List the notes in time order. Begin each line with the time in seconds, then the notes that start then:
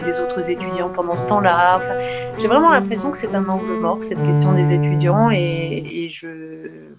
0.00 B3
0.58 F#3
1.14 B2
1.75 B3
2.36 A3
2.65 G3
2.95 F#3
3.28 G3
3.57 A3
4.16 D3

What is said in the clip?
des autres étudiants pendant ce temps-là. J'ai vraiment l'impression que c'est un angle mort, cette question des étudiants, et, et je,